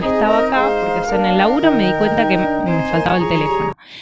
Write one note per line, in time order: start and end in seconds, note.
0.00 0.54 C4
0.00 1.07 D#4
0.00 0.27 G#4
0.00 0.53 D#5
0.27 0.53 A#4
0.53 1.07 G#3
0.53 1.06 C5
0.53 1.59 F5
1.08 1.59 A#3
1.08 1.60 D4
1.08 2.67 A#4
1.59 2.12 D#3
1.59 3.18 D#4
1.59 2.66 G5
2.15 2.40 D#4
2.40 2.65 D4
2.65 2.91 C4
2.65 3.06 C5
2.65 3.18 G#5
2.91 3.18 A#3
3.08 3.73 C#5
3.18 3.46 F3
3.18 3.72 G#4
3.18 3.71 A#5
3.47 3.73 G3